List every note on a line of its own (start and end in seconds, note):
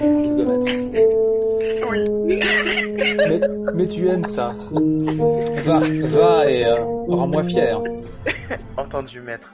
0.00 0.44 D4
0.44 0.91 B3
0.94 1.88 A3
1.88 4.71 G#3
4.71 5.18 D#3
5.18 5.64 A#3
5.64 6.11 D#3
6.11 6.58 A3
6.60 7.07 A#3
7.07 7.54 F3
7.54 8.01 A#3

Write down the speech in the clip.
en guise de maître. oui. Mais, mais tu aimes ça. Va, va et euh, rends-moi fier. Entendu, maître.